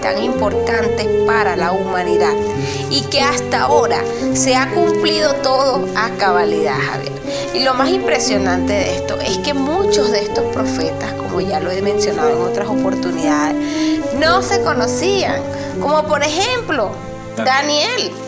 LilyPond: \new Staff \with { instrumentName = "tuba" } { \time 4/4 \tempo 4 = 118 cis'8 c'8 ais4 gis4 fis4 | gis4 cis4~ cis16 b4 ais8.~ | ais16 c'4 gis4 cis'4 fis8.~ | fis16 gis4 cis4 cis'4 c'8 ais16~ |
ais16 c'4 cis'4 fis4 gis8.~ | gis16 ais8 c'8 cis'4 fis4 gis8. | ais4 c'4 d'4 dis'8 cis'8 | b8 ais8 b4 cis'4 fis4 | }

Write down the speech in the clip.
tan importantes para la humanidad y que hasta ahora se ha cumplido todo a cabalidad, Javier. Y lo más impresionante de esto es que muchos de estos profetas, como ya lo he mencionado en otras oportunidades, no se conocían. Como por ejemplo, Daniel.